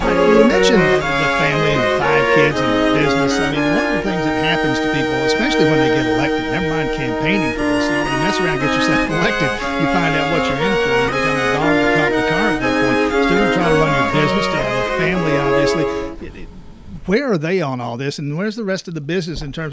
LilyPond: <<
  \new Staff \with { instrumentName = "violin" } { \time 4/4 \tempo 4 = 119 cis''4. dis''8 f''4 dis''4 | cis''4 dis''4 f''8 fis''8 gis''4 | g''1~ | g''2~ g''8 gis''8 ais''4~ |
ais''4 gis''4 fis''4 f''4~ | f''4 fis''4 gis''8 fis''8 f''4 | fis''4 gis''4 f''4 fis''8 f''8 | dis''2 cis''2 | }
  \new Staff \with { instrumentName = "viola" } { \time 4/4 gis'4 ais'8 c''8 cis''4 c''4 | ais'4 gis'2 ais'4~ | ais'1~ | ais'1 |
dis''2 c''4 cis''4~ | cis''2 dis''4 ais'4~ | ais'4 gis'2 cis''4~ | cis''4 c''4 gis'2 | }
  \new Staff \with { instrumentName = "cello" } { \time 4/4 cis'4 fis'4 gis'4. fis'8 | f'4 dis'4 cis'8 dis'8 f'4 | dis'1~ | dis'2. f'4 |
fis'4 dis'4 gis'2~ | gis'4 ais'4 gis'4 f'4 | dis'2 cis'8 dis'8 cis'4 | ais'4 gis'8 fis'8 e'2 | }
  \new Staff \with { instrumentName = "bassoon" } { \time 4/4 f4 fis4 cis4 gis4 | ais4 c'4 cis'4 d'4 | dis'2 dis2~ | dis2 dis'4 d'4 |
dis'4 c'4 gis4 cis'4~ | cis'8 c'8 ais4 c'4 d'4 | dis'4 c'4 cis'8 c'8 ais8 gis8 | fis4 gis4 cis2 | }
>>